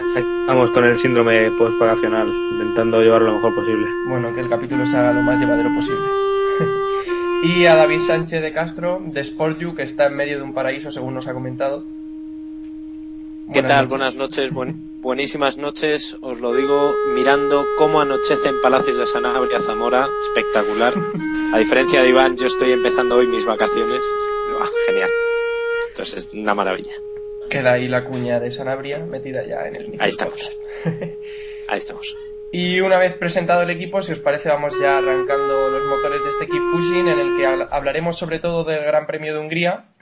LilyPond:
\new Staff \with { instrumentName = "clarinet" } { \time 4/4 \tempo 4 = 51 f'1 | d'4 g'4 f'4 dis'4~ | dis'1~ | dis'2 gis'2~ |
gis'2 dis'8 f'8 fis'4 | gis'4 ais'4 gis'2~ | gis'1~ | gis'4. fis'8 gis'4 f'4 | }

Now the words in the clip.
Aquí estamos con el síndrome postvacacional, intentando llevarlo lo mejor posible. Bueno, que el capítulo se haga lo más llevadero posible. y a David Sánchez de Castro, de Sportju, que está en medio de un paraíso, según nos ha comentado. ¿Qué tal? noches. Buenas noches, buen- buenísimas noches. Os lo digo mirando cómo anochece en Palacios de Sanabria, Zamora. Espectacular. A diferencia de Iván, yo estoy empezando hoy mis vacaciones. Es- ah, genial. Esto es- una maravilla. Queda ahí la cuña de Sanabria metida ya en el mismo Ahí estamos. Ahí estamos. Y una vez presentado el equipo, si os parece, vamos ya arrancando los motores de este Keep Pushing, en el que habl- hablaremos sobre todo del Gran Premio de Hungría,